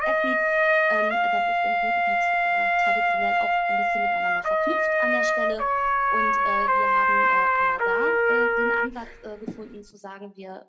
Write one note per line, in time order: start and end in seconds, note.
0.00 1.10 D#5
1.10 4.43 F5
4.44 5.55 D#5
5.59 6.68 C#5
6.68 7.79 C5
7.79 8.90 A#4